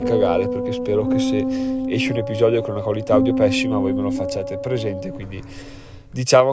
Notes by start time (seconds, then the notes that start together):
0.00 B3
1.03 C4
2.05 C#4
3.10 C4
4.14 C#4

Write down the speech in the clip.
cagare perché spero che se esce un episodio con una qualità audio pessima voi me lo facciate presente, quindi diciamo